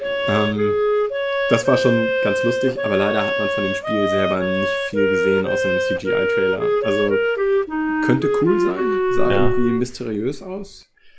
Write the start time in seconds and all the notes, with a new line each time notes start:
0.00 C#5
0.55 G#4
1.09 C#5
1.64 C5
2.76 C#5
3.82 D#5
4.37 C#5
4.93 A#4
5.43 C5
6.03 A#4
6.58 G#4
6.82 C#5
7.09 A#4
7.36 G4
7.67 D#4
8.19 G#4
8.45 F4
8.74 F#4